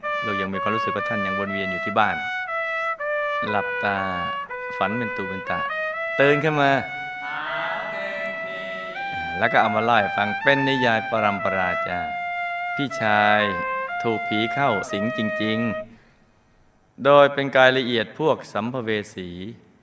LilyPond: \new Staff \with { instrumentName = "trumpet" } { \time 4/4 \tempo 4 = 121 d''4 cis''4 d''4 e''4 | fis''4 e''4 d''4 b'4 | cis''4 b'2 cis''8 dis''8 | e''4 fis''2 e''4~ |
e''2 g''4 e''8 f''8 | g''4 a''4 g''8 f''8 e''4 | f''2 e''4 c''4 | f''2 dis''2 | }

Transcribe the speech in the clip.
ลูกยังมีความรู้สึกว่าท่านยังวนเวียนอยู่ที่บ้านหลับตาฝันเป็นตูเป็นตะตื่นขึ้นมาแล้วก็เอามาเล่าให้ฟังเป็นนิยายปรำปราจาพี่ชายถูกผีเข้าสิงจริงๆ โดยเป็นกายละเอียดพวกสัมภเวสี